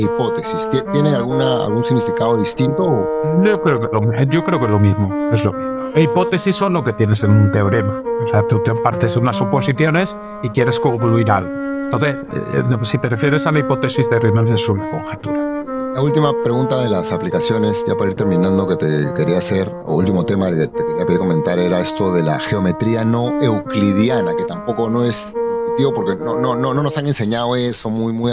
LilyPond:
\new Staff \with { instrumentName = "bassoon" } { \time 4/4 \tempo 4 = 71 ais8 a8 g8 dis8 ais4 dis4~ | dis4 dis'4 d'8 c'8 ais8 gis8~ | gis8 cis'8 c'8 ais4 f8 g8 gis8~ | gis8 ais8 c'8 cis'4 gis4 cis'8 |
c'8 ais4 dis'8 d'8 c'8 ais8 a8~ | a8 ais4 dis4 f4 ais,8~ | ais,8 ais4 dis'2 d'8 | c'8 ais8 gis4 ais4 dis4 | }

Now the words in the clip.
hipótesis. ¿Tienen alguna, algún significado distinto? Yo creo, que lo, yo creo que lo mismo, es lo mismo. Hipótesis son lo que tienes en un teorema. O sea, tú te partes unas suposiciones y quieres concluir algo. Entonces, eh, si te refieres a la hipótesis de Riemann, es una conjetura. La última pregunta de las aplicaciones, ya para ir terminando, que te quería hacer, o último tema que te quería pedir comentar, era esto de la geometría no euclidiana, que tampoco no es intuitivo porque no, no, no, no nos han enseñado eso, muy, muy